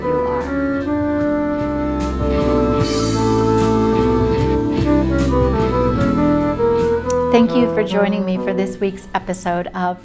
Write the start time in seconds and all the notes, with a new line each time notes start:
0.00 B3
0.43 C#4
0.84 D4
2.17 D3
3.13 A3
4.82 D4
5.09 C#4
5.28 B3
5.51 A3
5.69 B3
5.95 C#4
6.14 D4
6.57 A#3
7.03 B3
7.45 E3
7.88 F#3
8.31 B2